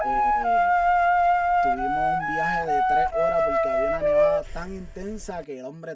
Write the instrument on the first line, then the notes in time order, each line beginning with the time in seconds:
flute
0.00 G#5
0.43 F5
1.76 F#5
2.19 G#5
2.65 F#5
3.11 E5
3.99 D5